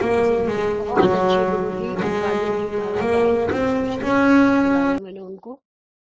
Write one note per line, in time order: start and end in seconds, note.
0.00 0.47 A#3
0.47 0.97 G#3
1.00 2.00 F#3
2.02 3.00 G#3
3.00 3.50 A#3
3.51 4.01 C4
4.02 4.98 C#4